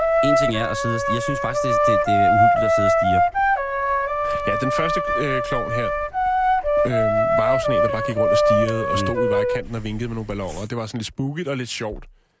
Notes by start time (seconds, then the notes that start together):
0.00 E5
0.52 C#5
1.53 D5
2.05 F5
2.55 E5
3.03 F5
3.34 G5
3.56 C#5
4.07 D5
6.11 F#5
6.62 D5
6.90 E5
7.63 D5
7.88 C#5
8.15 D5
8.66 C#5
9.14 B4